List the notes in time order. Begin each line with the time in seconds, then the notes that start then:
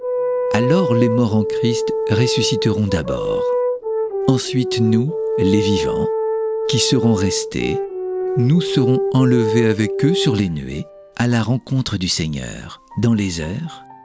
0.00 B4
1.27 A4
2.86 B4
3.04 C#5
3.16 B4
3.82 A4
4.10 G4
4.44 F#4
5.07 A4
7.57 G4
7.88 F#4
8.52 G4
9.16 A4
9.79 G4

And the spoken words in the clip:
Alors les morts en Christ ressusciteront d'abord. Ensuite nous, les vivants, qui serons restés, nous serons enlevés avec eux sur les nuées à la rencontre du Seigneur dans les airs,